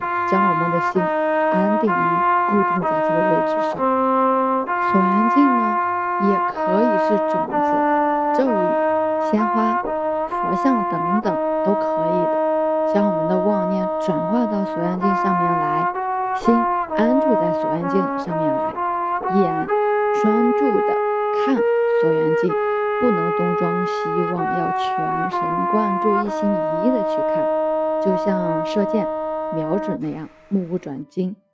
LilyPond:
\new Staff \with { instrumentName = "trombone" } { \time 4/4 \tempo 4 = 64 f'4 dis'4 f'4 dis'4 | c'4 f'2 dis'4 | d'4 dis'4 f'8 dis'8 f'4 | dis'1 |
f'4 fis'8 f'8 dis'4 cis'8 dis'8 | f'8 fis'8 gis'2 ais'4 | gis'2 fis'4 f'4 | dis'1 | }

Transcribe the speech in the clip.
将我们的心安定于固定在这个位置上。所缘境呢，也可以是种子、咒语、鲜花、佛像等等都可以的。将我们的妄念转化到所缘境上面来，心安住在所缘境上面来，眼专注的看所缘境。不能东张西望，要全神贯注、一心一意的去看，就像射箭瞄准那样，目不转睛，